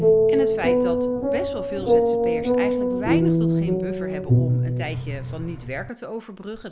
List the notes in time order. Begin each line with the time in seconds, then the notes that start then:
0.00 A3
0.63 B3
1.21 C#4
1.86 A#3
2.44 B3
3.05 E3
3.65 F#3
4.28 B2